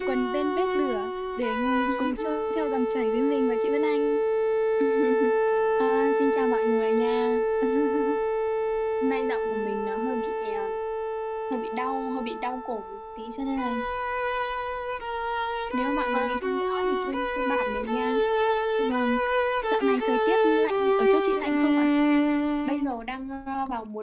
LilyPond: \new Staff \with { instrumentName = "violin" } { \time 4/4 \tempo 4 = 84 fis'2 b'4 a'4~ | a'1~ | a'1~ | a'1~ |
a'2. b'4~ | b'4 ais'4 b'4 fis'4 | b'4 a'4. b'4 a'16 g'16 | a'4 g'4 d'2 | }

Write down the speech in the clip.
quần bên bếp lửa để cùng chơi theo dòng chảy với mình và chị Vân Anh. À, xin chào mọi người nha. Hôm nay giọng của mình nó hơi bị uh, hơi bị đau hơi bị đau cổ một tí cho nên là nếu mà mọi người vâng. nghe không rõ thì cứ cứ bảo mình nha. Vâng. Dạo này thời tiết lạnh ở chỗ chị lạnh không ạ? Bây giờ đang ờ, vào mùa